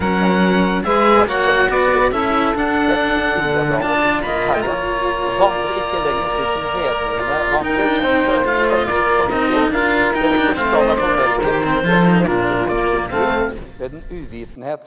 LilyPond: <<
  \new Staff \with { instrumentName = "oboe" } { \time 4/4 \tempo 4 = 142 fis''2 e''4 fis''4 | d''4 e''4 fis''2~ | fis''4 a''4 b''8. g''16 ais''4~ | ais''1~ |
ais''2 g''2 | f''8 dis''8 d''4 dis''4 f''4 | g''4 f''8 dis''8 d''4 c''4~ | c''4 ais'4 d''4 f''4 | }
  \new Staff \with { instrumentName = "saxophone" } { \time 4/4 ais'2 b'4 cis''4 | b'4 a'2.~ | a'4 d''4 dis''4 cis''4~ | cis''4 d''2.~ |
d''2 ais'4 c''4~ | c''4 ais'4. a'8 ais'4~ | ais'4 c''4. ais'4. | a'4 f'2 a'4 | }
  \new Staff \with { instrumentName = "cello" } { \time 4/4 cis'2 gis'4 fis'4~ | fis'4 e'4 d'2~ | d'4 f'2.~ | f'2. ais'4~ |
ais'4 f'4 dis'2 | f'2 dis'4 f'4 | dis'8 d'8 c'4 d'8 f'8 g'8 c'8 | f'8 dis'8 d'4 ais4 c'4 | }
  \new Staff \with { instrumentName = "cello" } { \time 4/4 fis2 gis4 ais4 | b4 cis'4 d'2 | d4 d'4 ais8. a16 ais4~ | ais1~ |
ais2 dis'8 d'8 c'8 ais8 | a4 ais4 c'4 d'4 | dis'4 a4 ais4 dis4 | f4 ais,4 ais4 a4 | }
>>